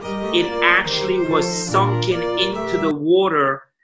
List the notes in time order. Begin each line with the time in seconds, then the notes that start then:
0.00 G3 G4 A#4 D#5
0.21 A3
0.40 A#3 F4 D5
0.85 D#3 G4 C5
1.26 F3 F4 A4
1.49 D#4
1.66 A#2 D4 F4 A#4
2.10 A#3 F4 A#4 D5
2.51 A3 G4 E5
2.73 G3